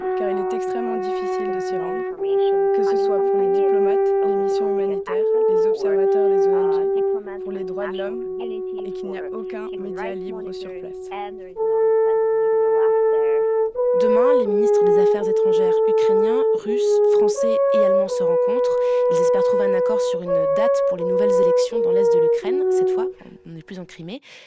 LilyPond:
\new Staff \with { instrumentName = "horn" } { \time 4/4 \tempo 4 = 83 fis'2. g'4~ | g'2. a'4 | g'2 fis'2~ | fis'1 |
a'2. b'4 | gis'4 a'2 gis'4 | cis''4 b'2. | cis''4 b'4 ais'4 fis'4 | }